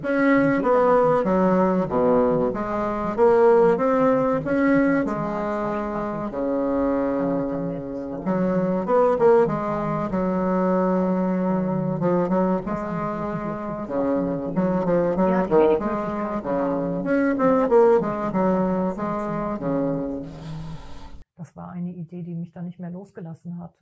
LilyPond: \new Staff \with { instrumentName = "bassoon" } { \time 4/4 \tempo 4 = 95 cis'4 b4 fis4 b,4 | gis4 ais4 c'4 cis'4 | gis2 cis2~ | cis4 fis4 b8 ais8 gis4 |
fis2. f8 fis8 | gis2 cis4 fis8 f8 | fis8 dis8 gis4 cis4 cis'8 c'8 | ais8 gis8 fis4 gis4 cis4 | }